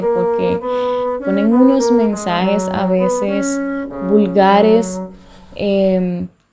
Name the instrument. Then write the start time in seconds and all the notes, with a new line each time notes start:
bassoon
0.00 A#3
0.60 B3
1.19 C#4
1.50 B3
1.78 A#3
2.10 G#3
2.40 F#3
2.97 B3
3.26 C#4
3.89 C#3
4.49 F#3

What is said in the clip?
Porque ponen unos mensajes a veces vulgares Em,